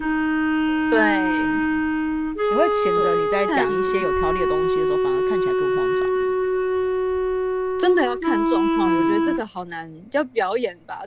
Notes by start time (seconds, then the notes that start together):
0.00 D#4
2.35 G#4
3.53 F#4
8.21 E4